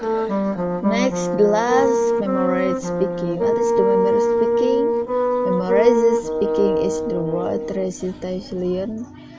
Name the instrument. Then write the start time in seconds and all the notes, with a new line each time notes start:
bassoon
0.00 A3
0.28 G3
0.55 F3
0.81 G3
1.09 F3
1.66 A#3
2.24 C4
2.82 F3
3.38 A#3
5.05 B3
5.66 A#3
6.21 D#3